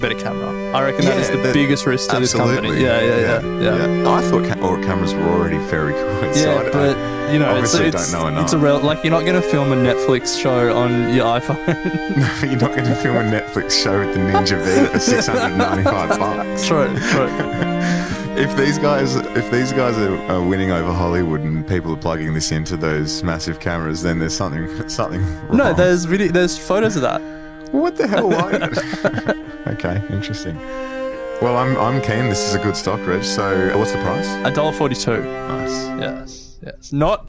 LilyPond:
<<
  \new Staff \with { instrumentName = "violin" } { \time 4/4 \tempo 4 = 53 d''2 c''4 d''4 | b'4 c''4 d''4 dis''4~ | dis''4 f''4 g''4 f''4 | g''2. f''4 |
dis''8 f''2~ f''8 g''4~ | g''1~ | g''1 | f''4 g''2 e''4 | }
  \new Staff \with { instrumentName = "violin" } { \time 4/4 b'2 c''4 gis'4 | g'1 | c''4 ais'2 gis'4 | g'2 c''4 f'4 |
ais'4 c''4 ais'2~ | ais'1~ | ais'2. c''4~ | c''4 b'2 g'4 | }
  \new Staff \with { instrumentName = "viola" } { \time 4/4 g'2 dis'4 f'4 | d'4 dis'4 d'4 c'4 | gis'8 g'8 f'4 dis'2 | d'4 dis'2 d'4 |
dis'2 d'4 dis'4~ | dis'1~ | dis'1 | gis'4 d'2 c'4 | }
  \new Staff \with { instrumentName = "cello" } { \time 4/4 g2 gis4 f4 | g4 c'4 b4 c'4~ | c'4 d'4 dis'2 | b4 c'8 ais8 gis8 g8 gis8 f8 |
g4 gis4 ais4 dis4~ | dis1~ | dis4 dis'4 d'4 c'8 ais8 | gis4 g2 c4 | }
>>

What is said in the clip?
better camera. I reckon that is Yeah, the that- biggest risk to this company. Yeah, yeah, yeah, yeah. I thought ca- all cameras were already very good. so Yeah, I d- but I you know, it's, obviously it's, don't know enough. It's a real like you're not going to film a Netflix show on your iPhone. No, you're not going to film a Netflix show with the Ninja V for 695 bucks. true, true. if these guys, if these guys are, are winning over Hollywood and people are plugging this into those massive cameras, then there's something, something wrong. No, there's video, there's photos of that. What the hell? Why? okay, interesting. Well, I'm I'm keen. This is a good stock, Reg. So, what's the price? A dollar forty-two. Nice. Yes, yes. Not